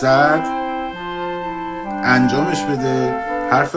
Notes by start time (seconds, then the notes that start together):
0.00 C4 E4 C5 G5
0.92 F3 F4 A5
1.41 E4
1.82 G3 D4 G5
2.32 B4
2.75 A3 C4 A4 F5
3.23 B3 D4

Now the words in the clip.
زد انجامش بده. حرف